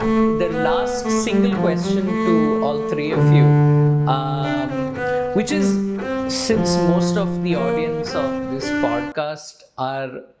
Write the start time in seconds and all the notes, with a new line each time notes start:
0.00 A3
0.52 B3
1.04 A3
1.28 G3
1.56 F3
1.82 G3
2.07 A3
3.15 D3
4.43 D4
4.69 C4
4.96 B3
5.48 G3
6.01 C4
6.55 F3
7.55 A#3
8.08 C4
8.62 D4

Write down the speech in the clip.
the last single question to all three of you um, which is since most of the audience of this podcast are